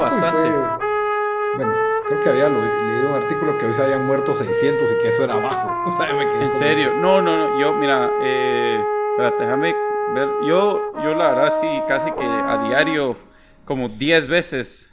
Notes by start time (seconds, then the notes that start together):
0.00 E4
0.79 G#4
1.61 A4
2.04 G#4
4.45 A#4
5.30 G#4
5.50 F#4
5.67 F4
6.07 G#4
10.95 D#4
12.18 C#4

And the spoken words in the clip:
bastante. y fue... Bueno, creo que había leído un artículo que hoy se habían muerto 600 y que eso era bajo. O sea, me quedé ¿En serio? No, no, no, yo, mira, eh Espérate, déjame ver. Yo, yo la verdad sí, casi que a diario, como 10 veces.